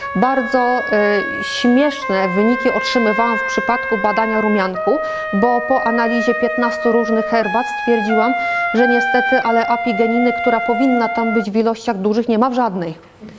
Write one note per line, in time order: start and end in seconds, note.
0.00 2.01 C#5
2.01 4.71 C5
4.73 7.42 D#5
7.42 8.09 G#5
8.09 8.76 F5
8.76 9.44 G5
9.44 11.46 F5